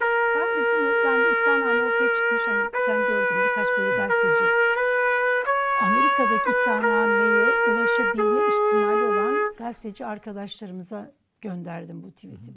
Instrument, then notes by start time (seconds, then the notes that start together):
trumpet
0.00 A#4
2.73 B4
4.09 A#4
4.75 B4
5.45 C#5
6.45 B4
6.81 A#4
8.17 G#4